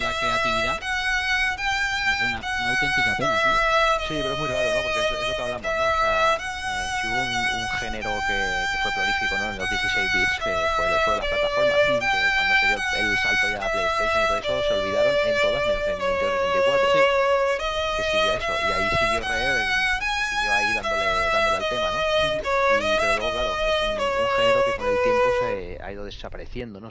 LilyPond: \new Staff \with { instrumentName = "violin" } { \time 4/4 \tempo 4 = 75 e''4 fis''4 g''4 fis''4 | e''4 dis''2 e''4 | fis''2 g''2 | fis''4 e''4 d''4 g''4 |
fis''4 e''4 d''2 | cis''2 dis''4 e''4 | fis''4 gis''4 e''4 dis''4 | cis''8 dis''16 e''16 dis''4 cis''4 b'4 | }